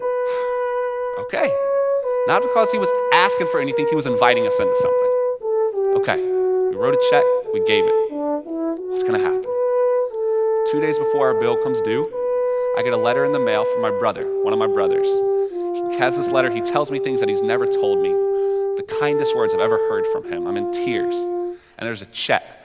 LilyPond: \new Staff \with { instrumentName = "horn" } { \time 4/4 \tempo 4 = 89 b'2 cis''4 b'4~ | b'4. ais'8 b'2 | a'8 g'8 fis'4 b'4 a'4 | d'8 e'8 fis'4 b'4 a'4~ |
a'2 b'2~ | b'4 g'2 f'4~ | f'4 g'2. | a'2 f'2 | }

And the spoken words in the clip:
okay. Not because he was asking for anything, he was inviting us into something. Okay. We wrote a check, we gave it. What's going to happen? Two days before our bill comes due, I get a letter in the mail from my brother, one of my brothers. He has this letter. He tells me things that he's never told me. The kindest words I've ever heard from him. I'm in tears. And there's a check